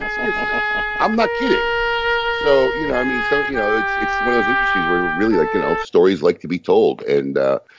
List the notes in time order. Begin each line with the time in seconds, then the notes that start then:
0.00 G#4
1.18 A#4
2.92 G#4
3.53 G4
5.30 A4